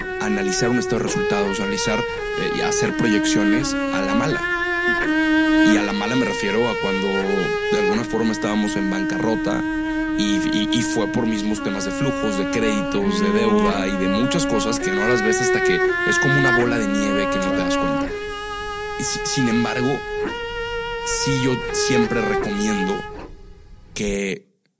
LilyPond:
\new Staff \with { instrumentName = "cello" } { \time 4/4 \tempo 4 = 83 fis'4. gis'8 ais'4 gis'4 | dis'4 cis'4 f'4 dis'4 | ais'2 gis'4 dis'4~ | dis'1 |
cis'2 gis4 cis'4~ | cis'8 fis'4. f'4 cis'4~ | cis'4 gis'2. | ais'2 gis'8 g'8 gis'4 | }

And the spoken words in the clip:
a analizar un estado de resultados, analizar eh, y hacer proyecciones a la mala. Y a la mala me refiero a cuando de alguna forma estábamos en bancarrota Y, fue por mismos temas de flujos, de créditos, de deuda y de muchas cosas que no las ves hasta que es como una bola de nieve que no te das cuenta. Sin embargo, sí yo siempre recomiendo que